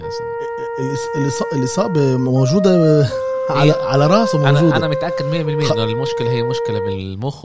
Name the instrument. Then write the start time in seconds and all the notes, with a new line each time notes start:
horn
0.00 A#4
2.34 D#5
3.09 C5
5.43 A#4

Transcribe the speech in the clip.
يا سنه الإصابة موجودة على على راسه موجودة. أنا أنا متاكد 100% إنه المشكلة هي مشكلة بالمخ